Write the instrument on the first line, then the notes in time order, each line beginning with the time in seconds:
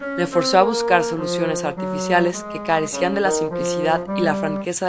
bassoon
0.00 C#4
0.31 C4
0.57 A#3
1.17 F3
1.76 F#3
2.32 G#3
2.91 C#3
3.23 D#3
3.49 F3
4.06 G3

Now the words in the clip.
me forzó a buscar soluciones artificiales que carecían de la simplicidad y la franqueza